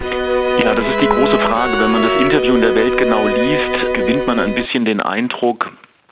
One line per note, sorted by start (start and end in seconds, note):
0.00 0.77 B3
0.00 0.75 F#4
0.00 1.54 B4
0.00 0.80 D#5
0.78 1.56 G#3
0.78 1.56 G#4
0.78 1.55 E5
1.54 2.35 A#3
1.54 4.66 F#4
1.54 2.31 C#5
1.54 1.94 F#5
1.94 2.33 E5
2.31 4.66 B3
2.31 4.65 B4
2.31 4.66 D#5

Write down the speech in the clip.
Ja, das ist die große Frage. Wenn man das Interview in der Welt genau liest, gewinnt man ein bisschen den Eindruck,